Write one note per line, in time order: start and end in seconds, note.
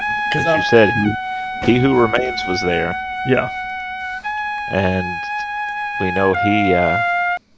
0.00 1.04 G#5
1.04 4.20 F#5
4.22 6.33 G#5
6.33 7.37 F5